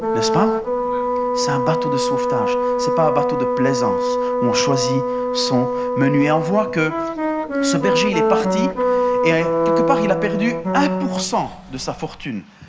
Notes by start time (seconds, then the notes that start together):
0.00 A3
0.63 B3
6.87 E4
7.16 D#4
7.48 C#4
7.80 B3
8.11 A3
8.42 F#3
8.74 B3
9.38 E3
10.63 F#3